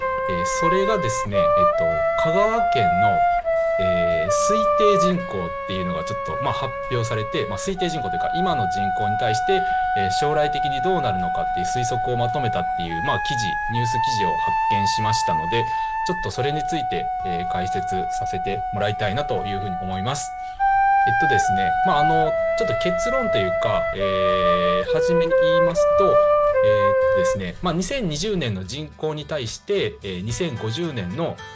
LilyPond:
\new Staff \with { instrumentName = "flute" } { \time 4/4 \tempo 4 = 70 c''4. d''8 e''4 f''4 | e''4 d''4 cis''2~ | cis''4 fis''2.~ | fis''2. gis''4 |
a''2. fis''4~ | fis''1 | g''4 fis''4 e''2 | d''4 b'8 c''8 d''4 c''4 | }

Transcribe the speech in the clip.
えーそれがですね、えっと、香川県の、えー推定人口っていうのがちょっと、まあ、発表されて、まあ、推定人口というか今の人口に対して、えー将来的にどうなるのかっていう推測をまとめたっていう、まあ、記事ニュース記事を発見しましたのでちょっとそれについて、えー解説させてもらいたいなというふうに思います。えっとですね、まあ、あの、ちょっと結論というか、えー、初めに言いますと、えーっとですね、まあ、2020年の人口に対して、えー2050年の